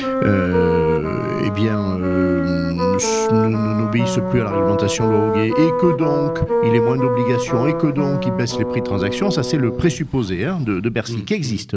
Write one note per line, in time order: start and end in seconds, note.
0.00 0.50 C4
0.51 1.01 A#3
1.02 1.99 G#3
1.99 2.73 C#4
2.76 3.01 B3
3.01 3.50 A3
3.51 3.96 G#3
3.96 4.46 F#3
4.48 4.97 E3
4.97 5.46 A3
5.49 5.97 B3
5.97 6.47 E3
6.47 6.96 A#3
6.96 7.45 B3
7.46 7.95 E3
7.95 8.45 F#3
8.48 9.97 B2